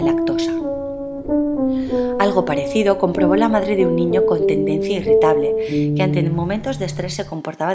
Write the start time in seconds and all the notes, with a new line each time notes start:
0.00 E4
0.60 C#4
1.28 D4
1.56 C4
1.89 B3
2.50 C#4
3.16 D4
3.48 C#4
3.78 B3
4.10 A3
4.38 G3
5.05 A3
5.68 D3